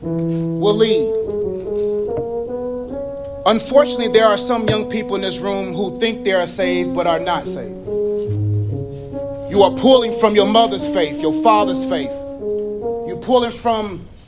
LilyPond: \new Staff \with { instrumentName = "tuba" } { \time 4/4 \tempo 4 = 145 e2 a4 gis8 fis8 | gis4 ais4 b4 cis'4~ | cis'4 b2.~ | b1 |
c'4 cis'4 fis4 gis4 | gis,4 cis4 cis'4 c'4 | ais4 c'4 d'4 dis'4 | c'4 cis'4 gis4 ais4 | }